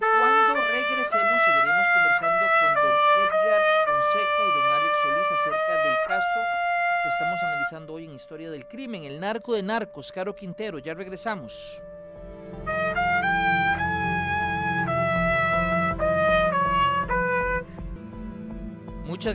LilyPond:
\new Staff \with { instrumentName = "trumpet" } { \time 4/4 \tempo 4 = 109 a'4 d''4 e''4 f''4 | e''4 d''4 dis''4 d''4~ | d''2 dis''4 f''4~ | f''2 d''2~ |
d''1~ | d''2. dis''8 f''8 | g''4 gis''2 e''4~ | e''4 dis''4 cis''4 b'4 | }